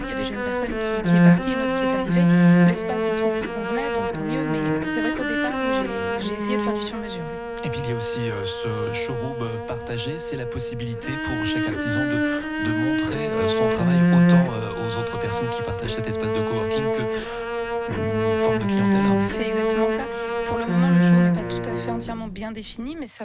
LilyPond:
\new Staff \with { instrumentName = "cello" } { \time 4/4 \tempo 4 = 87 c'8 b8 a8 f8 c'4 f4 | a4 ais4 dis4 dis'8 d'8 | c'8 ais8 gis4 ais2~ | ais1 |
dis'4 d'4 dis'4 a4 | f4 ais2 a4~ | a4 ais4 a4 g4 | a4 ais4 f4 ais,4 | }